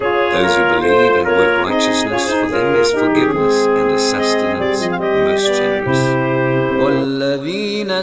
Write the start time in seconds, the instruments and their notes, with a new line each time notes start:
0.00 tuba C#4, saxophone F4, trumpet G#4, clarinet C#5
0.42 tuba A#3, trumpet A#4
0.81 tuba A3, trumpet C5, clarinet C5
1.24 tuba A#3, trumpet A#4, clarinet C#5
1.65 tuba C4, saxophone D#4, trumpet G#4, clarinet D#5
2.10 saxophone C#4, tuba F4, clarinet C#5
2.26 tuba D#4, saxophone D#4, clarinet C5
2.48 tuba C#4, saxophone F4, clarinet A#4
2.73 tuba A#3
2.92 tuba D#4, saxophone D#4, trumpet G4
3.11 tuba D#3, clarinet G#4
3.25 saxophone C#4
3.33 tuba G#3, saxophone C4, trumpet G#4
4.15 clarinet D#5
4.59 tuba G3, clarinet D5
4.80 tuba F3, clarinet D#5
4.91 clarinet F5
4.98 tuba G3, trumpet G4, clarinet D#5
5.42 saxophone B3, clarinet D5
5.82 tuba C3, saxophone E4, clarinet C5
6.69 tuba C4
6.88 tuba A#3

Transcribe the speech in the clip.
Those who believe and work righteousness, for them is forgiveness and a sustenance most generous. والذين